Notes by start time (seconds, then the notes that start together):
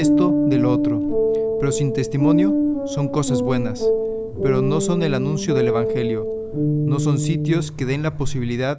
0.00 D4
1.09 A3
2.18 D4
2.73 C#4
3.26 B3
3.78 A3
4.39 G3
5.47 A3
6.53 D3